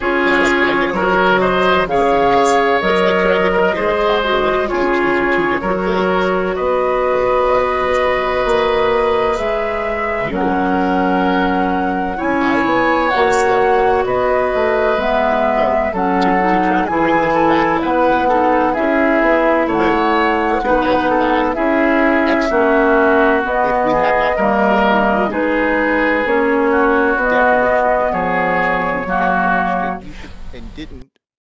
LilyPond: <<
  \new Staff \with { instrumentName = "flute" } { \time 4/4 \tempo 4 = 64 cis''4. dis''8 f''4 dis''4~ | dis''4 cis''2 dis''4~ | dis''2 e''4 fis''4~ | fis''4 gis''4 fis''4 dis''4 |
e''4 fis''4 gis''4 fis''4 | e''4 fis''2 e''4~ | e''4 dis''2 b'4 | cis''4 dis''4 cis''2 | }
  \new Staff \with { instrumentName = "oboe" } { \time 4/4 gis'4 ais'8 c''8 cis''4.~ cis''16 ais'16 | c''4 gis'4 ais'4 b'4~ | b'2. ais'4~ | ais'4 cis''2 b'4~ |
b'4 a'4 gis'8 a'8 b'8 a'8 | gis'4 cis''4 b'8 a'8 gis'4 | fis'4. gis'8 ais'4 gis'4~ | gis'8 fis'4. gis'4 fis'4 | }
  \new Staff \with { instrumentName = "clarinet" } { \time 4/4 f'4 fis'4 gis'4 ais'4 | gis'8 fis'8 f'4 fis'2~ | fis'2 gis'4 cis'4~ | cis'4 e'4 fis'2 |
b4 cis'8 dis'8 e'4. dis'8 | e'2 dis'4 e'4 | cis'4 b4 ais4 dis'4 | cis'4 b2 ais4 | }
  \new Staff \with { instrumentName = "bassoon" } { \time 4/4 cis'4 fis4 cis4 fis4 | gis4 cis4 fis4 b4~ | b4 ais4 gis4 fis4~ | fis4 cis'8 b8 ais4 b8 a8 |
gis4 fis4 e4 b4 | cis'8 b8 a4 b4 cis'4 | ais4 b4 g4 gis4 | ais4 b4 f4 fis4 | }
>>